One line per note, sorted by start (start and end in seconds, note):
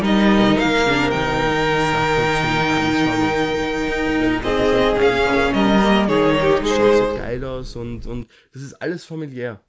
0.00 0.55 G3
0.00 0.83 D#4
0.00 4.42 A#4
0.00 0.58 D#5
0.58 1.14 A#3
0.58 1.10 F5
0.88 1.12 D4
1.10 3.87 D#3
1.10 4.97 D#4
1.10 4.40 G5
3.87 4.42 D#4
4.42 4.96 C4
4.42 5.54 G#4
4.42 4.97 D#5
4.96 5.51 C#4
4.96 5.80 C#4
4.96 5.53 F5
5.53 6.08 G3
5.53 6.08 A#4
5.53 6.07 D#5
5.82 6.08 A#3
6.07 6.60 D#3
6.07 7.18 D#4
6.07 6.35 G#4
6.07 6.62 C#5
6.40 6.62 G4
6.60 7.15 G#3
6.60 7.18 G#4
6.68 7.23 C5